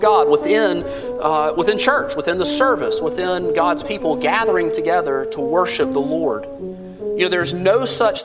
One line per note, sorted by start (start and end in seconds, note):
0.02 0.40 A3
0.40 0.80 D4
0.81 1.01 C#4
1.02 1.21 B3
1.21 1.57 A#3
1.57 1.97 B3
1.98 2.38 C#4
2.41 2.81 D4
2.81 2.98 A3
2.98 3.18 B3
3.20 3.40 C#4
3.41 3.58 A3
3.58 3.78 D4
3.80 3.99 C#4
3.99 4.39 B3
4.41 5.38 A3
5.38 5.78 A#3
5.80 6.20 C4
6.20 6.59 C#4
6.59 6.99 F#3
6.99 7.39 G#3
7.41 8.01 C#3
8.01 8.18 C#4